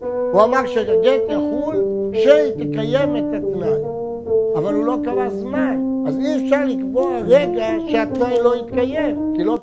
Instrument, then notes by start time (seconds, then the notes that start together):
tuba
0.01 B3
0.86 A3
1.28 D4
1.72 G3
2.12 A3
2.55 D3
2.98 D4
3.41 G3
3.62 A3
3.82 A#3
4.26 A3
4.67 D4
5.10 G3
5.53 C4
6.98 F4
7.22 F3
7.41 F4
7.67 E4
7.86 D4
8.10 C4
8.28 A#3
8.71 C4
8.96 D4
9.15 D#4